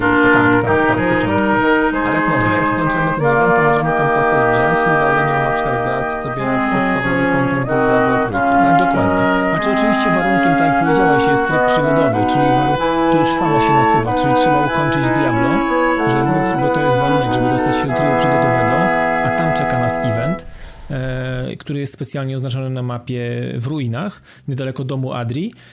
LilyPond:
<<
  \new Staff \with { instrumentName = "flute" } { \time 4/4 \tempo 4 = 94 ais'2. c''4~ | c''4 d''4 dis''2~ | dis''2. cis''4 | dis''4 f''4 dis''2 |
f''4 fis''4 dis''8 e''8 fis''4 | gis''4 a''4 fis''4 gis''4~ | gis''4 fis''2. | e''1 | }
  \new Staff \with { instrumentName = "oboe" } { \time 4/4 f'4 g'8 gis'8 ais'4 gis'4~ | gis'8 g'8 f'4 g'2~ | g'2 gis'2 | fis'4 f'4 ais'4 gis'4~ |
gis'4 fis'2 b'4~ | b'4 cis''4 b'2 | cis''4. a'8 b'4. a'8 | gis'1 | }
  \new Staff \with { instrumentName = "clarinet" } { \time 4/4 d'4 dis'2.~ | dis'4 ais2.~ | ais2 c'4 cis'4 | c'4 cis'2 c'4 |
cis'2 b8 cis'8 dis'4 | e'2 dis'4 e'4~ | e'2~ e'8 cis'8 dis'4 | b1 | }
  \new Staff \with { instrumentName = "bassoon" } { \time 4/4 ais4 dis8 f8 g8 dis8 gis4~ | gis4 ais4 dis2~ | dis2 gis8 fis8 f4 | dis4 cis4 fis4 gis4 |
cis4 ais4 b4 b,4 | e4 a4 b4 e'8 dis'8 | cis'8 b8 a8 fis8 b4 b,4 | e1 | }
>>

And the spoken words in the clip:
tak, tak, tak, od tak. początku. Ale tak potem można. jak skończymy ten event, to możemy tą postać wziąć i dalej nią na przykład grać sobie podstawowy content Diablo trójki, tak? Dokładnie. A czy oczywiście warunkiem, tak jak powiedziałeś, jest tryb przygodowy, czyli waru- tu już samo się nasuwa, czyli trzeba ukończyć Diablo, żeby móc, bo to jest warunek, żeby dostać się do trybu przygodowego, a tam czeka nas event który jest specjalnie oznaczony na mapie w ruinach, niedaleko domu Adri,